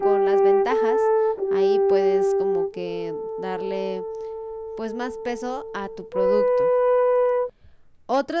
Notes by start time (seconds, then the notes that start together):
0.00 G4
0.68 A4
1.38 G4
2.72 A4
6.12 B4